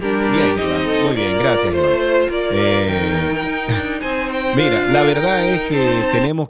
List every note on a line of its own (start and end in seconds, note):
0.00 0.58 G3
0.00 0.57 D4
0.00 0.85 G4
0.00 0.56 A#4
0.56 1.14 C4
0.56 1.14 D#4
0.56 1.13 D#5
0.85 1.13 A4
1.14 1.70 A#3
1.14 2.86 F4
1.14 1.72 A#4
1.14 1.73 D5
1.70 2.27 A3
1.70 2.28 C5
1.70 2.30 C5
2.28 2.86 A#3
2.28 4.00 A#4
2.28 2.87 D5
2.87 3.43 D#3
2.87 4.55 D#4
2.87 4.00 G5
3.43 3.72 D#4
3.73 4.02 D4
4.00 4.60 C4
4.00 4.86 C5
4.00 4.29 G#5
4.32 4.56 G5
4.55 5.17 D4
4.55 5.13 F4
4.55 5.12 F5
4.88 5.74 A#4
5.12 6.27 D#4
5.12 5.72 D#4
5.12 5.70 G5
5.72 6.27 C4
5.72 6.27 C5
5.72 6.27 A5